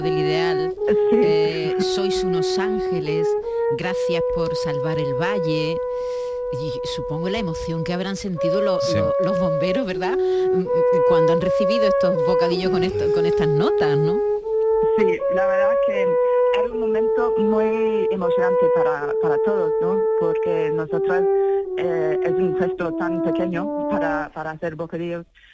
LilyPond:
\new Staff \with { instrumentName = "horn" } { \time 4/4 \tempo 4 = 79 fis'4 gis'4 fis'2 | gis'8 ais'8 b'2.~ | b'2. cis''4~ | cis''4 fis'4 b'4 cis''4 |
b'8 fis'8 gis'2 a'4 | cis''4 b'4 a'2 | b'4 a'2~ a'8 g'8~ | g'8 fis'4. e'4 d'4 | }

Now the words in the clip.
del ideal. Eh, sois unos ángeles, gracias por salvar el valle. Y supongo la emoción que habrán sentido lo- Sí. lo- los bomberos, ¿verdad? Mm, mm, Cuando han recibido estos bocadillos con, esto- con estas notas, ¿no? Sí, la verdad que era un momento muy emocionante para, para todos, ¿no? Porque nosotras eh, es un gesto tan pequeño para, para hacer bocadillos,